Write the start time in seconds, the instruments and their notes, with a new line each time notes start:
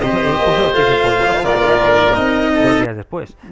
0.00 tuba C4, cello G4, oboe C5, violin D#5
0.38 tuba A#3
0.72 tuba A3, cello F4, violin F5
1.43 tuba A#3, oboe A#4, violin D5
2.14 tuba C4, cello D#4, violin D#5
2.53 oboe A4